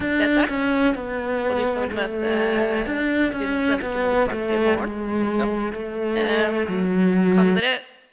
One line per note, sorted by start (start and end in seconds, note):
0.00 0.47 D4
0.48 0.94 C#4
0.94 1.90 B3
1.90 2.86 A3
2.86 3.32 D4
3.32 3.80 C#4
3.81 4.29 B3
4.31 4.78 A3
4.78 5.72 G#3
5.72 6.67 A3
6.67 7.60 F#3